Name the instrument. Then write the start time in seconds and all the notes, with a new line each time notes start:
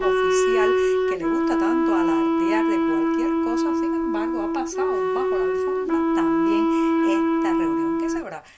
clarinet
0.00 F#4
1.19 E4
4.72 F#4
5.86 E4